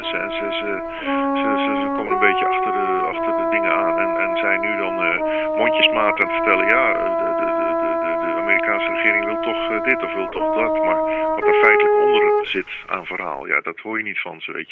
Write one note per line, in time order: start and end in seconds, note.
0.00 1.02 E4
1.02 2.05 C#4
2.08 3.11 F#4
3.11 5.15 E4
5.15 6.19 D#4
6.19 10.33 E4
10.38 11.41 D#4
11.41 12.44 G#4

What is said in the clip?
Ze, ze, ze, ze, komen een beetje achter de, achter de dingen aan en, en zijn nu dan mondjesmaat aan het vertellen, ja, de, de, de, de, Amerikaanse regering wil toch dit of wil toch dat. Maar wat daar feitelijk onder zit aan verhaal, ja, dat hoor je niet van ze, weet